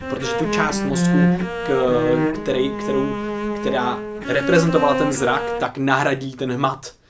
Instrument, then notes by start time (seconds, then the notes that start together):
cello
0.00 C4
0.20 A#3
0.44 G#3
0.71 G3
0.93 F3
1.41 A#3
1.87 D#3
2.34 G#3
4.24 C#4
4.67 C4
5.15 A#3